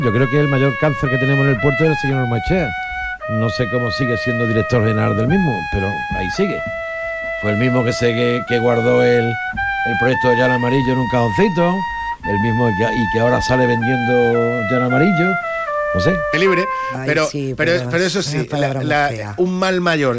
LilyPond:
\new Staff \with { instrumentName = "trumpet" } { \time 4/4 \tempo 4 = 113 cis''2 dis''4 e''8 gis''8 | fis''2 dis''2~ | dis''2 gis''2 | e''1 |
fis''2 g''4 a''4 | ais''2. a''4~ | a''2 g''4 e''4 | f''4 e''8 d''4. c''4 | }